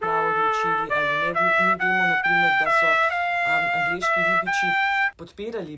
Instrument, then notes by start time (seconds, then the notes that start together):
trumpet
0.01 A4
0.89 D5
1.34 E5
1.79 F#5
2.23 G5
2.65 E5
3.09 F5
4.01 E5
4.46 G5